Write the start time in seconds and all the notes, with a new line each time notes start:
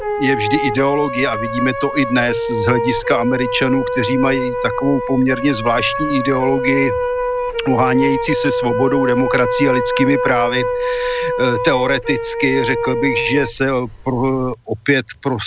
0.00 G#4
0.76 C#5
2.26 A#4
3.02 B4
5.27 C#5
6.39 B4
7.52 A#4
8.26 B4
12.04 A#4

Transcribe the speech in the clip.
je vždy ideologie a vidíme to i dnes z hlediska Američanů, kteří mají takovou poměrně zvláštní ideologii, ohánějící se svobodou, demokracií a lidskými právy. E, teoreticky řekl bych, že se pro, opět